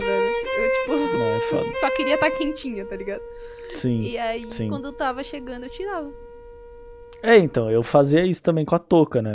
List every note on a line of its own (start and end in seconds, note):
0.00 0.43 A#4
0.45 0.87 C5
0.87 1.73 A#4
1.73 2.59 C5
2.59 8.25 A#4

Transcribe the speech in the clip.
velho. Eu, tipo, Não, é foda. só queria estar quentinha, tá ligado? Sim. E aí, sim. quando eu tava chegando, eu tirava. É, então, eu fazia isso também com a touca, né?